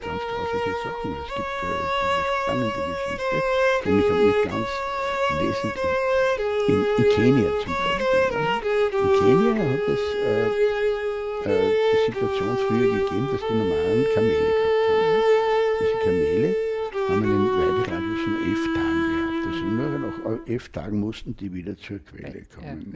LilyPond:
\new Staff \with { instrumentName = "violin" } { \time 4/4 \tempo 4 = 94 ais'2 cis''2~ | cis''4 c''4 gis'4 cis''4~ | cis''4 c''4 gis'2 | cis''8 c''8 ais'8 gis'8 g'4 gis'4~ |
gis'2 a'4 g'4~ | g'4 a'2.~ | a'2~ a'8 g'8 fis'4 | e'1 | }